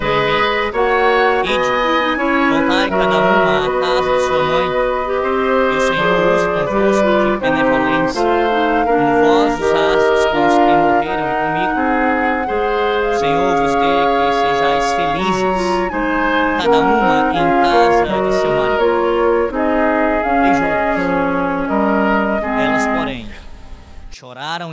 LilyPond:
<<
  \new Staff \with { instrumentName = "flute" } { \time 4/4 \tempo 4 = 83 dis''4 fis''4 gis''2 | e''4 dis''2.~ | dis''16 d''2 c''4 f''8.~ | f''4~ f''16 dis''4 f''4 fis''8.~ |
fis''2 f''2~ | f''4 ais''4 gis''4 fis''4 | f''4 dis''4 cis''4 dis''4 | f''8 dis''8 cis''4 dis''2 | }
  \new Staff \with { instrumentName = "oboe" } { \time 4/4 b'4 cis''4 dis''4 cis''8 b'8 | ais'4 b'2~ b'16 c''8.~ | c''4~ c''16 b'4 g'4 c''8.~ | c''16 ais'2.~ ais'8.~ |
ais'16 gis'4 c''4 cis''4.~ cis''16~ | cis''2 c''4 ais'4 | gis'8 cis''8 ais'2 gis'4~ | gis'2 ais'4 gis'4 | }
  \new Staff \with { instrumentName = "clarinet" } { \time 4/4 gis'4 fis'4. e'16 dis'16 e'4 | fis'2. g'4~ | g'16 gis'4 g'8 f'8 dis'4 f'8 dis'16~ | dis'16 d'4 g'4 f'4 dis'8.~ |
dis'4~ dis'16 gis'2~ gis'8.~ | gis'4 fis'8 f'8 dis'4 cis'8 dis'8 | f'4 fis'4 f'4 dis'4 | cis'2. c'4 | }
  \new Staff \with { instrumentName = "bassoon" } { \time 4/4 gis4 ais4 b4 cis'4 | fis4 b2~ b16 c'8.~ | c'16 f4 g4 c4 a8.~ | a16 ais4 dis4 d'4 dis'8.~ |
dis'16 c'4 gis4 cis'4.~ cis'16 | cis4 fis4 gis4 ais8 c'8 | cis'8 ais8 fis8 gis8 ais4 c'4 | cis'4 f4 g4 gis4 | }
>>